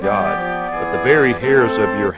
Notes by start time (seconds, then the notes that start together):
0.00 G3 B3 G4 D5
0.35 F3
0.70 E3 G#4
1.41 A3 C4 A4 C5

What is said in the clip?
God? But the very hairs of your